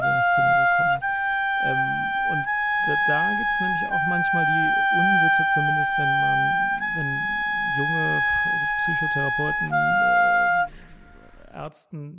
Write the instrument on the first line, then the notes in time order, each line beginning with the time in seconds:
clarinet
0.00 F5
1.00 G5
2.45 G#5
3.90 G5
6.79 G#5
9.70 F5